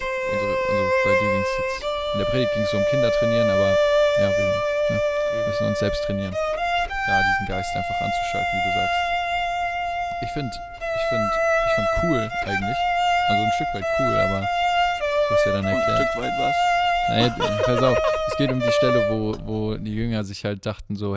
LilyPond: \new Staff \with { instrumentName = "violin" } { \time 4/4 \tempo 4 = 100 c''2. d''4~ | d''1~ | d''2~ d''8 dis''8 f''8 g''8~ | g''8 f''2.~ f''8~ |
f''2 e''2~ | e''8 f''16 g''16 f''2 e''4 | f''4 d''4 e''4 f''4~ | f''4 dis''2 d''4 | }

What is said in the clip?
unsere, also bei dir ging es jetzt, in der Predigt ging es so um Kinder trainieren, aber ja, wir sind, Mhm. müssen uns selbst trainieren, da diesen Geist einfach anzuschalten, wie du sagst. Ich finde, ich finde, ich fand cool eigentlich, also ein Stück weit cool, aber du hast ja dann Und ein erklärt. Stück weit was. Nee, pass auf, es geht um die Stelle, wo, wo die Jünger sich halt dachten, so,